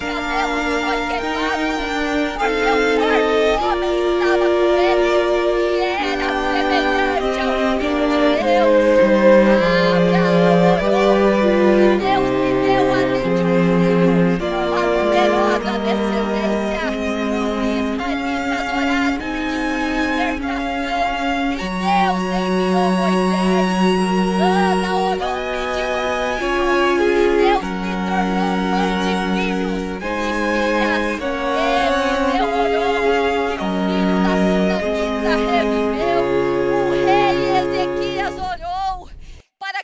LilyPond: <<
  \new Staff \with { instrumentName = "violin" } { \time 4/4 \tempo 4 = 50 f''4 g''4 f''8 dis''8 d''4~ | d''4 g''4 dis''8 d''8 c''4 | d''2 c''2 | d''4 dis''2 f''4 |
gis''4 f''4 ais''2~ | ais''4 gis''2 fis''4~ | fis''4 gis''4 fis''4 f''4 | dis''2 cis''2 | }
  \new Staff \with { instrumentName = "violin" } { \time 4/4 ais'2 a'4 ais'4~ | ais'4 g'2 c''4~ | c''4 b'4 g'4 gis'4 | f'4 ais'4 gis'2~ |
gis'2 cis''2 | ais'4 dis''4 cis''8 gis'8 ais'4~ | ais'4 c''4 cis''4 gis'4 | ais'4 gis'2. | }
  \new Staff \with { instrumentName = "viola" } { \time 4/4 d'4 dis'8 d'8 dis'4 f'4~ | f'4 d'4 c'8 d'8 dis'4 | gis'4 g'8 f'8 dis'4 c'4 | ais2 c'4 cis'4 |
dis'4 cis'4 fis'2~ | fis'2 f'4 cis'4~ | cis'4 dis'4 cis'2~ | cis'4 c'4 f'2 | }
  \new Staff \with { instrumentName = "cello" } { \time 4/4 ais4 dis'8 d'8 c'4 ais4~ | ais4 b4 c'8 ais8 gis8 g8 | f4 g4 c4 f4 | ais8 gis8 g4 gis4 cis'4 |
c'4 cis'4 fis2~ | fis4 b4 cis'4 fis4~ | fis4 gis4 ais8 c'8 cis'4 | fis4 gis4 cis2 | }
>>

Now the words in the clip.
cabelos foi queimado, porque o quarto homem estava com eles e era semelhante ao filho de Deus. Abraão orou e Deus lhe deu, além de um filho, uma numerosa descendência. Os israelitas oraram pedindo libertação e Deus enviou Moisés. Ana orou pedindo um filho e Deus lhe tornou mãe de filhos e filhas. Eliseu orou e o filho da sunamita reviveu. O rei Ezequias orou para